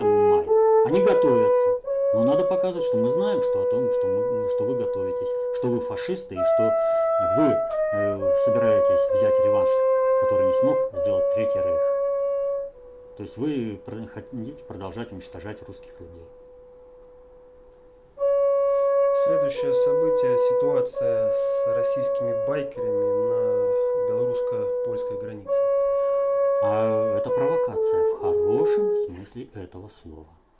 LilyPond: \new Staff \with { instrumentName = "horn" } { \time 4/4 \tempo 4 = 66 gis'8 a'8 b'4 cis''4 b'4~ | b'2. e''4~ | e''8 dis''8 cis''4 c''2 | cis''2 b'2~ |
b'1 | cis''4. b'4. cis''4~ | cis''4 b'2. | cis''2 b'8 a'8 gis'4 | }